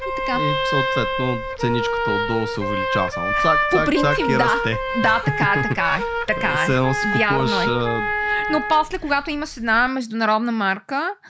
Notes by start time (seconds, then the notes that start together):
0.00 C5
1.58 A#4
2.60 C5
3.11 D5
3.94 C5
4.19 A#4
4.71 C5
5.23 G#4
5.76 C#5
5.98 A#4
6.27 C5
6.82 G#4
7.31 A#4
7.84 G#4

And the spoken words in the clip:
И така. И съответно ценичката отдолу се увеличава само цак, По цак, принцип, цак и да. расте. Да, така така е. Така е. едно си купуваш Вярно е. Но после, когато имаш една международна марка,